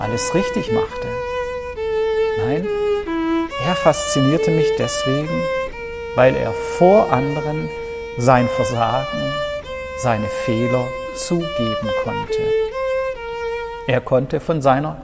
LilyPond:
\new Staff \with { instrumentName = "violin" } { \time 4/4 \tempo 4 = 137 b'4. a'8 b'2 | a'2 gis'4 e'4 | cis''4 d''4 a'4 d''4 | c''4 ais'2.~ |
ais'2. c''4 | d''2 c''2~ | c''2 d''4 c''8 ais'8 | a'4 c''4 ais'2 | }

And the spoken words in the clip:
alles richtig machte. Nein, er faszinierte mich deswegen, weil er vor anderen sein Versagen, seine Fehler zugeben konnte. Er konnte von seiner